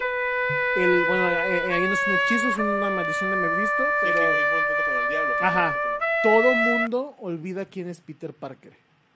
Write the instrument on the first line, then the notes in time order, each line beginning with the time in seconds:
trumpet
0.00 B4
1.69 C#5
2.57 D5
6.00 E5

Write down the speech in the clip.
El, bueno, eh, ahí no es un hechizo, es una maldición de Mephisto, Sí, pero que fue un trato con el diablo. Ajá. con- todo mundo olvida quién es Peter Parker.